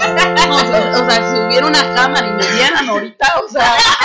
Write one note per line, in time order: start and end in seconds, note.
0.00 2.68 F3
0.00 2.68 A4
0.00 2.68 C5
0.00 2.68 F5